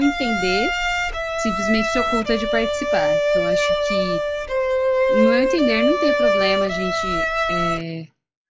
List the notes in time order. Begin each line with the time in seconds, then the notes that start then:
0.00 F5
1.13 E5
2.25 D5
4.47 C5
5.58 D5
6.68 E5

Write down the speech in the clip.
entender, simplesmente se oculta de participar. Então, acho que, no meu entender, não tem problema a gente é,